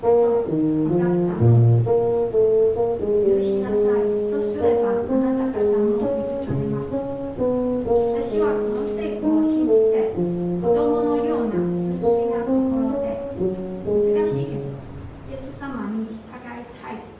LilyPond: \new Staff \with { instrumentName = "tuba" } { \time 4/4 \tempo 4 = 130 ais4 dis4 f4 ais,4 | ais4 a4 ais8 gis8 g4 | gis2 ais4 c'4 | gis4 cis'4 cis4 cis'4 |
b4 ais4 gis2 | dis'4 a4 f4 ais4~ | ais4 f4 ais4 c'4 | cis'4 fis4 gis4 cis4 | }